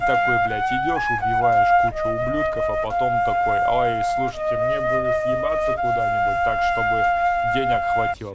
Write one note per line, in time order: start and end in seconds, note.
0.00 0.48 F5
0.48 0.95 F#5
0.95 1.19 G#5
1.20 1.42 F#5
1.42 1.90 F5
1.91 2.87 D#5
2.88 4.32 F5
4.32 5.76 D#5
5.76 8.14 F5